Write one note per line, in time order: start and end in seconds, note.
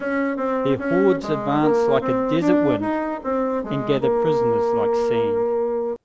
0.00 0.36 C#4
0.36 0.76 C4
0.78 1.18 C#4
1.22 1.60 G#3
1.60 2.00 A#3
2.00 2.40 C4
2.40 2.80 D4
2.80 3.20 D#4
3.23 3.63 C4
3.63 4.00 G#3
4.00 5.96 A#3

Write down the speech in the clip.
Their hordes advance like a desert wind and gather prisoners like sand.